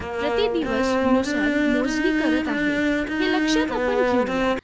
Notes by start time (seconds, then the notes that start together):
0.00 A#3
0.64 C4
1.24 D4
1.84 D#4
2.45 D4
3.07 D#4
3.68 B3
4.27 C4